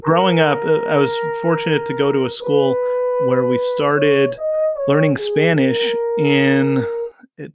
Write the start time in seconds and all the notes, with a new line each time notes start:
0.02 A#4
2.40 B4
3.93 C#5
4.37 D#5
4.75 C#5
5.15 G#4
5.54 A#4